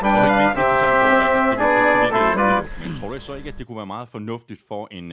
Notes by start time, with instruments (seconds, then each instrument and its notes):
0.00 bassoon G3, trombone D4, oboe B4, trumpet G5
0.29 trumpet F5
0.54 bassoon C3, trombone C4, oboe G4, trumpet E5
1.08 bassoon C4
1.56 bassoon B3, trombone D4, oboe G#4, trumpet D5
2.09 bassoon A3, trombone E4, oboe A4, trumpet C5
2.33 bassoon G3, trombone F4, oboe B4, trumpet D5